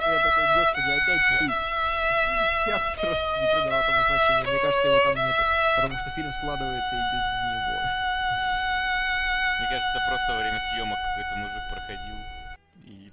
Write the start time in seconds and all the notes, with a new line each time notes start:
0.00 E5
0.74 F#5
1.48 E5
2.97 D#5
3.69 E5
4.45 C#5
5.15 E5
5.90 F#5